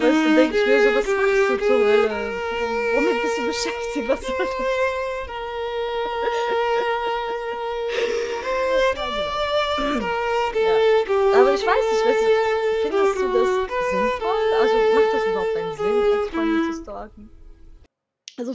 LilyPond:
\new Staff \with { instrumentName = "violin" } { \time 4/4 \tempo 4 = 114 dis'4 gis'4 g'4 gis'4 | ais'1 | c''2 ais'2~ | ais'1 |
c''4 d''2 ais'4 | a'4 g'4 a'2~ | a'8 g'8 fis'4 b'4 a'4~ | a'2 gis'4 e'4 | }